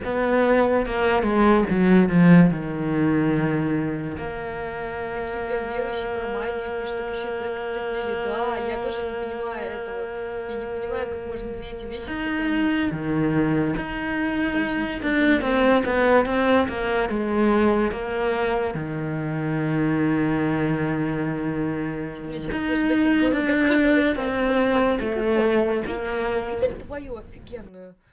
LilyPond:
\new Staff \with { instrumentName = "cello" } { \time 4/4 \tempo 4 = 72 b4 ais8 gis8 fis8 f8 dis4~ | dis4 ais2.~ | ais1~ | ais2~ ais8 dis'4 dis8~ |
dis8 dis'4. d'8 c'8 b8 c'8 | ais8 gis4 ais4 dis4.~ | dis2. dis'4 | d'4 c'4 a4 ais4 | }